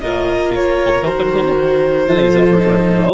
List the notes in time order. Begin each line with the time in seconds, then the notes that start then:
0.00 A#3 F4 A#4 D#5
0.55 C#5
1.04 D#3 F#4 C5
2.06 F3 F4 A4
2.57 D#4